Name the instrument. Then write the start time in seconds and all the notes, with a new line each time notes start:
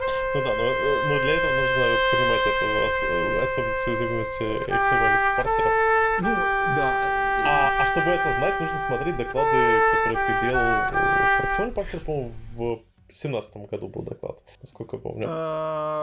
oboe
0.00 C5
4.69 G4
5.45 A4
6.22 G4
9.36 A4
10.13 G4
10.52 F#4
10.92 G4